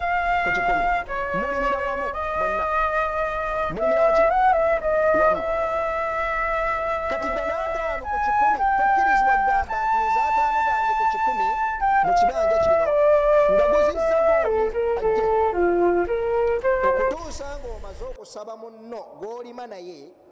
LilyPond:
\new Staff \with { instrumentName = "flute" } { \time 4/4 \tempo 4 = 112 f''2 cis''2 | dis''2. e''4 | fis''8 e''8 dis''4 e''2~ | e''2. gis''4 |
g''2 a''2~ | a''2 g''8 f''8 e''4 | d''2 e''4 a'8 ais'8 | a'4 f'4 ais'4 c''4 | }